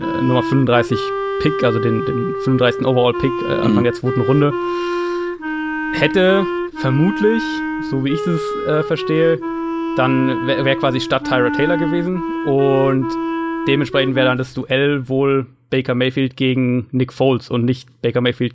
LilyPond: \new Staff \with { instrumentName = "clarinet" } { \time 4/4 \tempo 4 = 134 e'4. f'8 g'2~ | g'2. f'4~ | f'4 g'4 f'2 | dis'2 f'4 dis'4~ |
dis'2 gis'2 | fis'4 e'2.~ | e'4 d'2 e'4 | fis'4 e'2 fis'8 d'8 | }